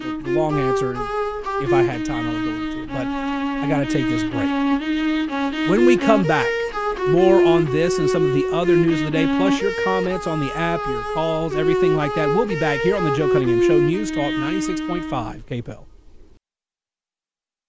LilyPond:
\new Staff \with { instrumentName = "viola" } { \time 4/4 \tempo 4 = 125 dis'8 f'8 g'4 gis'4 g'8 f'8 | dis'2 cis'2 | dis'4 cis'4 dis'4 cis'8 dis'8 | f'8 cis'8 ais'4 gis'8 fis'8 f'4 |
fis'2 f'8 dis'8 cis'4 | ais'4 gis'2. | fis'4 gis'4 ais'4 gis'8 fis'8 | f'4 dis'2. | }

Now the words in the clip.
The, the long answer, if I had time, I would go into it. But I got to take this break. When we come back, more on this and some of the other news of the day, plus your comments on the app, your calls, everything like that. We'll be back here on the Joe Cunningham Show, News Talk 96.5 KPEL.